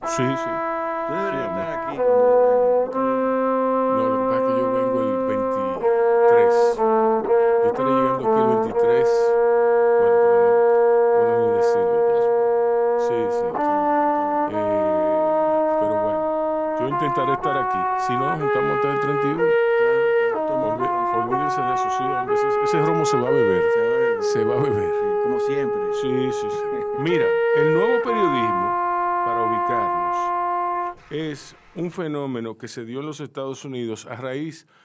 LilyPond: \new Staff \with { instrumentName = "trombone" } { \time 4/4 \tempo 4 = 62 e'2 b4 c'4~ | c'2 ais4 a8 ais8 | c'8 a8 ais2.~ | ais2 d'4 dis'4~ |
dis'4. f'8 fis'4 gis'4 | ais'4 dis'8 f'8 fis'4 gis'4 | ais'4 gis'2. | ais'4 f'2. | }